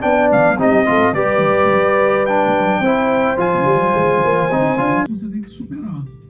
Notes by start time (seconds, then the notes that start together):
0.00 B3 D4 D5 G5
0.31 F5
0.58 C4 D#4 G4 D#5
0.86 F4 A4
1.13 G3 G4 B4 D5
2.25 D4 G5
2.80 C4 E4 C5
3.37 F3 F4 G#5
3.64 G3
3.94 G#3
4.24 A#3
4.50 C4 D#4
4.77 D4 F4